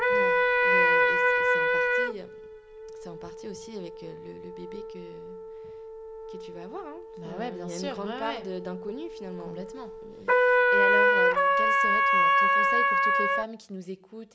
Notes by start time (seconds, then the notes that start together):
0.00 B4
2.08 A4
10.27 B4
11.35 C#5